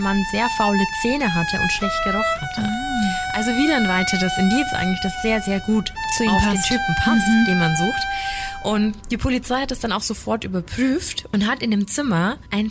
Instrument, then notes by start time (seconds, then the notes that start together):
violin
0.00 A5
1.20 G#5
1.80 E5
2.38 F#5
5.95 A5
6.53 G5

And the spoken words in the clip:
Mann sehr faule Zähne hatte und schlecht gerochen hatte. Mhm. Also wieder ein weiteres Indiz eigentlich, das sehr, sehr gut Zu auf passt. den Typen passt, mhm. den man sucht. Und die Polizei hat es dann auch sofort überprüft und hat in dem Zimmer ein